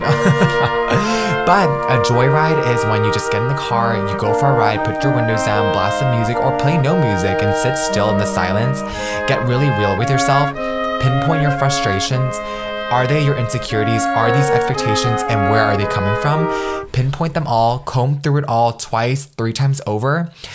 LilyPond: <<
  \new Staff \with { instrumentName = "flute" } { \time 4/4 \tempo 4 = 114 d''4. dis''8 f''4 d''4 | dis''1 | f''4 g''2 f''4~ | f''4 g''2 dis''4~ |
dis''4 c''4 gis''4 f''4 | dis''4 f''2 dis''4~ | dis''2 f''4 fis''4 | gis''8 fis''8 f''4 dis''2 | }
  \new Staff \with { instrumentName = "oboe" } { \time 4/4 ais'2 c''4 ais'4~ | ais'1~ | ais'2 c''2 | ais'1~ |
ais'4 gis'4 c''4 cis''4 | dis''4. cis''16 c''16 cis''4 c''4~ | c''2 cis''2 | dis''4 cis''4 b'4 ais'4 | }
  \new Staff \with { instrumentName = "trombone" } { \time 4/4 f'1 | g'1 | d'4 dis'2. | d'4 dis'2.~ |
dis'2 gis'2~ | gis'1~ | gis'2. ais'4 | gis'2. g'4 | }
  \new Staff \with { instrumentName = "bassoon" } { \time 4/4 ais,4 ais4 a4 ais4 | dis2. g4 | ais4 dis'8 d'8 c'8 ais8 gis4 | ais4 dis2 g4~ |
g4 gis2 cis'4 | c'4 cis'4 cis4 gis4~ | gis2 cis'4 c'8 ais8 | c'4 cis'4 gis4 dis'4 | }
>>